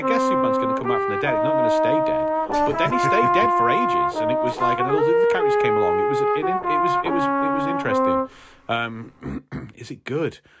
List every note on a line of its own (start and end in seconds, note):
0.00 0.83 C4
0.84 1.25 G4
1.25 2.49 D#4
2.51 2.71 D4
2.73 2.90 E4
2.90 4.14 F4
4.14 4.55 D#4
4.59 4.78 F4
4.78 4.88 F#4
4.88 4.98 G#4
4.98 5.38 A#4
5.38 6.41 G#4
6.41 6.62 F#4
6.62 7.04 F4
7.08 7.86 C#4
7.86 8.28 C4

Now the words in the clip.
guess Superman's going to come back from the dead. He's not going to stay dead. But then he stayed dead for ages, and it was like, and then all the other characters came along. It was it, it was it was it was interesting. Um, is it good?